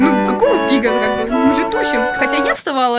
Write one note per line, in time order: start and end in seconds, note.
0.00 0.41 G3
0.00 0.43 D4
0.00 0.18 G4
0.00 0.42 B4
0.21 0.41 F#4
0.41 0.84 A3
0.41 0.84 C#4
0.41 0.84 E4
0.41 0.86 C#5
0.84 1.26 B3
0.84 1.27 F#4
0.84 1.27 B4
0.84 1.28 D5
1.27 1.71 C#4
1.27 1.70 E4
1.27 1.92 A4
1.27 1.72 E5
1.71 2.14 D4
1.71 2.56 F#5
1.92 2.13 B4
2.14 2.56 A#3
2.14 2.56 C#4
2.14 2.56 C#5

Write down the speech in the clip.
Ну, какого фига, как бы, мы же тусим. Хотя я вставала,